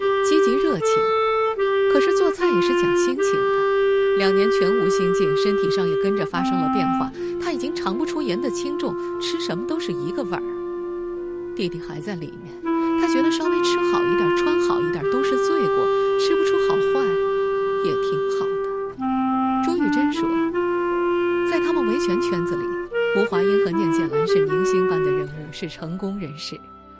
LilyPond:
\new Staff \with { instrumentName = "clarinet" } { \time 4/4 \tempo 4 = 76 g'4 a'4 g'4 f'4 | g'1 | c'4 f'2.~ | f'1 |
e'4 f'2 g'4~ | g'1 | c'4 d'8 e'8 f'2~ | f'4 ais'8 g'8 e'8 a'16 g'16 fis'4 | }